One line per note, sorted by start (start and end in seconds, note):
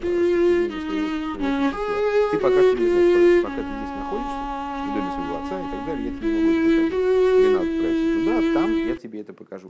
0.03 0.69 F4
0.69 1.38 D#4
1.39 1.72 C#4
1.72 2.39 G#4
2.39 2.74 F#4
2.77 3.45 F4
3.45 6.21 C#4
6.22 6.90 E4
6.90 7.58 F#4
7.58 8.96 E4